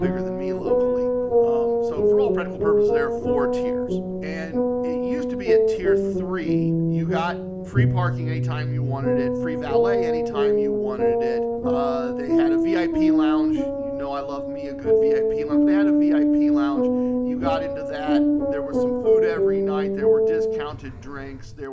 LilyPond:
\new Staff \with { instrumentName = "tuba" } { \time 4/4 \tempo 4 = 93 fis4 b4 ais4 gis8 fis8 | gis8 ais8 b4 fis4 b4~ | b8 a8 g8 fis8 e4 fis4 | b,2 b4 ais4 |
gis4 ais4 b4 e'4 | dis'4 cis'2 a4 | d'2 b4 cis'4 | d'8 cis'8 b8 a8 g4 a4 | }